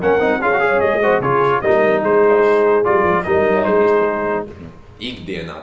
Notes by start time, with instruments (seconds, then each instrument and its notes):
0.00 tuba A#3, trombone C#4, horn A#4, trumpet F#5
0.19 tuba C4, trombone D#4
0.40 tuba C#4, trombone F4, horn G#4, trumpet F5
0.52 trombone F#4
0.59 trombone G#4, horn C#5
0.80 tuba G#3, trumpet D#5
1.01 trombone F#4, horn C5
1.19 tuba C#3, trombone F4, horn G#4, trumpet C#5
1.61 tuba G3, trombone D#4, horn A#4, trumpet D#5
2.02 tuba G#3, horn G#4, trumpet C5
2.84 tuba G3, trombone F4, trumpet D5
3.03 tuba F3
3.23 tuba G3, trombone D#4, horn A#4, trumpet D#5
3.64 tuba G#3, horn G#4, trumpet C5